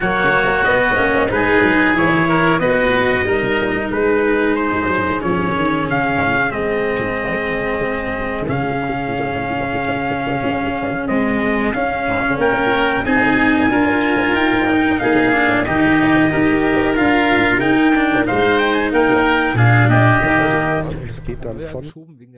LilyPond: <<
  \new Staff \with { instrumentName = "trumpet" } { \time 4/4 \tempo 4 = 92 cis''4 dis''4 b'4 cis''4 | dis''2 b'4 c''4 | cis''4 f''4 dis''2~ | dis''4 f''2.~ |
f''4 dis''4 f''4 g''4 | gis''2 g''4 f''4 | dis''2 f''4 g''4 | f''8 g''16 gis''16 g''4 f''8 dis''4. | }
  \new Staff \with { instrumentName = "oboe" } { \time 4/4 fis'2 gis'4. ais'8 | b'4 ais'4 gis'2~ | gis'1~ | gis'1~ |
gis'2. ais'4 | gis'4 ais'2 gis'4 | g'4 ais'2. | c''4 ais'4 gis'8 g'4. | }
  \new Staff \with { instrumentName = "cello" } { \time 4/4 ais4 b8 cis'8 dis'4 e'4 | fis'4 dis'2. | cis'2 c'2~ | c'4 cis'2.~ |
cis'4 gis4 cis'2 | dis'4 f'4. dis'4 d'8 | dis'4 g'4 f'4 dis'8 d'8 | dis'2 d'4 ais4 | }
  \new Staff \with { instrumentName = "tuba" } { \time 4/4 fis4 b8 ais8 gis8 fis8 e4 | b4 g4 gis4. fis8 | f8 dis8 cis4 gis2~ | gis4 cis2. |
cis'4 c'4 cis'4 ais4 | c'4 d'4 dis'4 ais4 | dis4 dis'4 d'4 dis'4 | gis4 ais4 ais,4 dis4 | }
>>